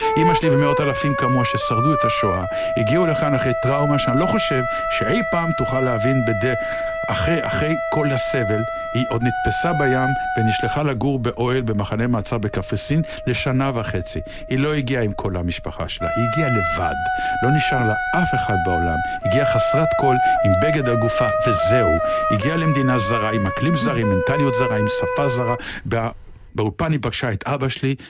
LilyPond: \new Staff \with { instrumentName = "flute" } { \time 4/4 \tempo 4 = 75 a'8 b'8 cis''4 d''4 e''4~ | e''1~ | e''2.~ e''8 fis''8~ | fis''4. dis''2~ dis''8~ |
dis''1 | e''4 fis''2. | e''4 fis''8 e''8 dis''4 e''8 dis''8 | cis''2 b'2 | }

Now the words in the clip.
אמא שלי ומאות אלפים כמוה ששרדו את השואה, הגיעו לכאן אחרי טראומה שאני לא חושב שאי פעם תוכל להבין בד... אחרי, אחרי כל הסבל, היא עוד נתפסה בים ונשלחה לגור באוהל במחנה מעצר בקפריסין לשנה וחצי. היא לא הגיעה עם כל המשפחה שלה, היא הגיעה לבד. לא נשאר לה אף אחד בעולם. הגיעה חסרת כל, עם בגד על גופה, וזהו. הגיעה למדינה זרה, עם אקלים זר, עם מנטליות זרה, עם שפה זרה. בא- באולפן היא פגשה את אבא שלי,